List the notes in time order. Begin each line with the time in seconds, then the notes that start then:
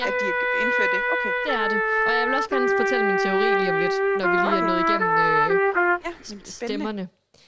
0.00 B4
1.47 A4
2.51 G4
4.22 F4
4.50 E4
4.99 A4
5.49 G4
5.75 F4